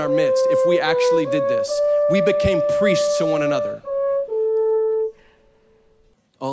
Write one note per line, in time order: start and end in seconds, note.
0.00 0.85 C5
0.85 1.24 B4
1.24 1.66 C#5
1.68 3.82 D5
3.83 4.26 C#5
4.28 5.14 A4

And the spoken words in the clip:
our midst if we actually did this. We became priests to one another. Oh